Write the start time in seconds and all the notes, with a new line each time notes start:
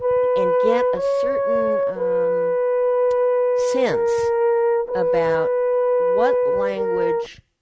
0.00 B4
0.96 C#5
1.96 B4
3.89 A#4
4.87 B4
6.76 A#4